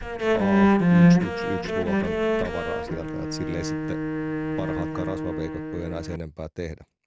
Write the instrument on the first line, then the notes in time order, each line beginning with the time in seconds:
cello
0.01 A#3
0.20 A3
0.39 G3
0.80 F3
1.23 A#3
1.66 A3
1.86 G3
2.04 A3
2.46 A#3
2.90 D#3